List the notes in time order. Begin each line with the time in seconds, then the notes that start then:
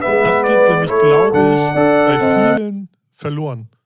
0.00 B3 B4 E5
0.06 G#3
0.43 D5
0.86 A3 E4 A4 C#5
1.33 D3 D4 F#5
1.72 D4 A4 D5
2.20 C4 D#5